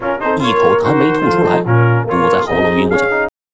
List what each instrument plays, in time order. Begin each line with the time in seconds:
0.00 tuba C#4, trombone C#4, horn F4, trumpet A#4
0.19 tuba C4, trombone D#4, horn A4, trumpet C5
0.39 tuba A#3, trombone F4, horn A#4, trumpet C#5
0.83 tuba D#3, trombone F#4, trumpet C5
1.21 tuba F3, trombone F4, horn A4
1.44 trombone D#4
1.64 tuba A#2, trombone C#4, horn F4, trumpet A#4
2.03 tuba A#3, trombone F4, horn A#4, trumpet C#5
2.46 tuba C4, trombone D#4, horn G#4, trumpet D#5
2.89 trombone C#4, tuba C#4, trumpet F5
3.10 trombone D#4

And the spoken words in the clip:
一口痰没吐出来。堵在喉咙，晕过去了。